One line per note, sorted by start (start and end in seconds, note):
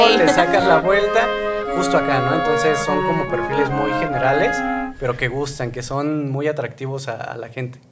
0.00 0.41 C4
0.00 0.42 D#4
0.00 0.60 G#4
0.00 0.42 F#5
0.41 0.82 C#4
0.41 0.61 F4
0.41 0.81 F5
0.60 0.82 G4
0.60 0.81 A#4
0.81 1.64 G#3
0.81 1.65 C5
0.81 1.62 D#5
0.87 2.47 G#4
1.63 2.25 C#4
1.63 3.50 C#5
1.63 2.84 F5
2.25 2.43 C4
2.43 2.63 A#3
2.43 2.87 A#4
2.64 2.85 G#3
2.84 3.26 F#3
2.84 3.28 F#4
2.84 3.25 A#5
3.26 4.06 G#3
3.26 3.48 F4
3.26 3.67 G#5
3.48 3.68 C#4
3.48 3.69 A#4
3.67 4.10 D#4
3.67 4.09 C5
3.67 3.87 F#5
3.87 4.89 F5
4.06 4.88 C#3
4.06 4.51 C#4
4.06 4.94 G#4
4.52 4.93 C4